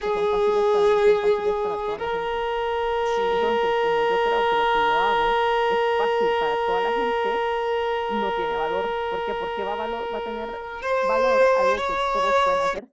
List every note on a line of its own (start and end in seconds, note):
0.01 1.98 G#4
1.99 10.82 A#4
10.82 11.77 C5
11.77 12.76 C#5